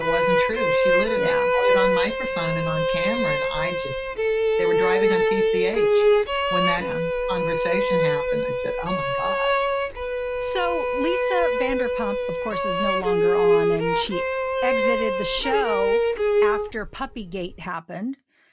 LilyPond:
\new Staff \with { instrumentName = "violin" } { \time 4/4 \tempo 4 = 115 b'4 c''4 b'2 | c''1 | a'2. gis'4 | cis''4 b'2.~ |
b'4 cis''2 b'4~ | b'1 | cis''4 gis'4. ais'8 c''4~ | c''4. ais'16 gis'16 ais'4 gis'4 | }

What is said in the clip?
it wasn't true. She literally yeah. got it on microphone and on camera, and I just they were driving on PCH when that yeah. conversation happened. I said, "Oh my god." So Lisa Vanderpump, of course, is no longer on, and she exited the show after Puppygate happened.